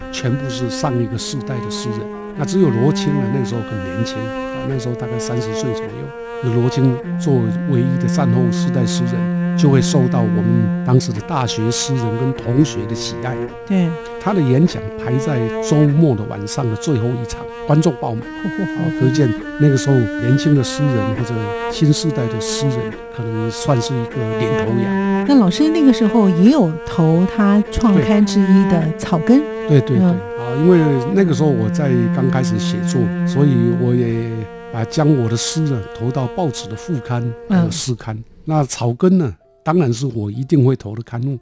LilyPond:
\new Staff \with { instrumentName = "cello" } { \time 4/4 \tempo 4 = 51 c'4 gis4 g4 c'4 | a4 ais4 f2~ | f4. ais4 ais,4 ais8~ | ais8 a4 ais2 dis'8~ |
dis'8 d'4 c'8 ais8 a4 ais8~ | ais8 a8 g8 a4 ais4 a8 | g8 a4 ais4 f4.~ | f4 ais2. | }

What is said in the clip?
全部是上一个世代的诗人，那只有罗青呢，那时候很年轻啊，那时候大概三十岁左右。那罗青作为唯一的战后世代诗人，就会受到我们当时的大学诗人跟同学的喜爱。对，他的演讲排在周末的晚上的最后一场，观众爆满，啊，可见那个时候年轻的诗人或者新时代的诗人，可能算是一个领头羊了。那老师那个时候也有投他创刊之一的草根。对对对，啊，因为那个时候我在刚开始写作，所以我也把将我的诗呢投到报纸的副刊和诗刊。那草根呢，当然是我一定会投的刊物。